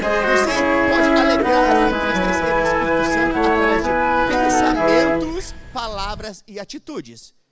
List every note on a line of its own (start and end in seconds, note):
0.00 0.48 G#3
0.00 0.23 G#4
0.00 0.46 C5
0.00 0.46 D#5
0.23 0.44 F#4
0.44 0.94 C#3
0.44 1.39 E4
0.44 1.42 G#4
0.44 0.93 C#5
0.94 1.42 C#4
0.94 1.42 E5
1.42 1.66 B3
1.42 1.90 D#4
1.42 2.63 B4
1.42 1.90 F#5
1.66 1.89 A3
1.89 2.13 G#3
1.89 4.27 E4
1.89 3.31 G#5
2.14 2.37 F#3
2.39 3.34 E3
2.63 2.85 A4
2.85 3.09 B4
3.09 3.33 G#4
3.31 3.81 A3
3.31 3.82 C#5
3.31 3.55 F#5
3.60 3.69 G#5
3.69 3.80 A5
3.81 4.26 B3
3.81 4.52 B4
3.81 4.29 G#5
4.26 4.74 B2
4.26 4.75 D#4
4.26 4.74 F#5
4.52 4.74 A4
4.74 5.25 E3
4.74 5.23 E4
4.74 5.22 G#4
4.74 5.22 E5